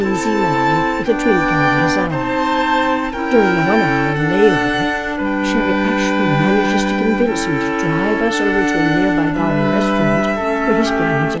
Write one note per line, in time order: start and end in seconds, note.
0.00 1.05 C4
0.00 1.05 E4
0.00 1.06 A4
0.00 1.03 A5
1.04 2.10 B3
1.04 2.08 D4
1.04 2.09 D5
1.04 2.08 G5
2.08 3.13 C4
2.08 3.11 D#4
2.08 3.12 C5
2.08 3.12 A5
3.12 4.16 C#4
3.12 4.15 E4
3.12 3.64 A#4
3.12 4.14 G5
3.65 5.17 A4
4.14 7.25 D4
4.14 5.19 D4
4.14 5.17 F#5
5.17 7.26 G3
5.17 7.24 B4
5.24 8.30 G5
7.26 8.27 C#4
7.26 8.31 E4
7.26 9.33 A4
8.27 9.31 D4
8.27 10.39 D4
8.27 9.33 F#5
9.33 10.39 G3
9.33 10.35 B4
9.33 11.37 E5
10.35 11.37 A3
10.35 11.37 C#4
10.35 10.84 A4
10.84 11.36 G4